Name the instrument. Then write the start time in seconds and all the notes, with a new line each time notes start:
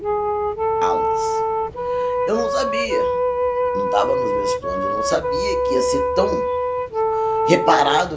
saxophone
0.00 G#4
0.54 A4
1.74 B4
2.30 C#5
2.87 B4
4.60 C#5
5.20 B4
6.89 A4